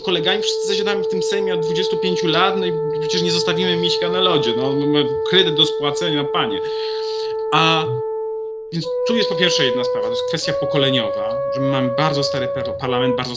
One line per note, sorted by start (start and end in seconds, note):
0.00 8.80 A4
8.82 10.41 B4
10.41 12.81 C#5
12.83 13.21 B4